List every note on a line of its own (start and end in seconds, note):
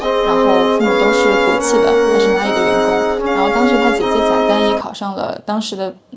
0.00 0.80 C4
0.00 0.82 C4
0.00 1.58 G#4
0.00 0.80 D#5
0.80 1.62 B3
0.80 2.42 C#4
0.80 1.60 F5
1.58 2.41 A#3
1.58 2.38 A#4
1.58 3.20 F#5
2.41 3.21 C4
2.41 3.18 D#4
2.41 4.81 G#4
3.18 3.98 C#4
3.18 4.01 C#4
3.26 4.00 F5
4.00 4.81 C4
4.00 4.81 D#4
4.00 4.79 D#5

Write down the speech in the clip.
然后父母都是国企的，还是哪里的员工。然后当时她姐姐贾丹也考上了当时的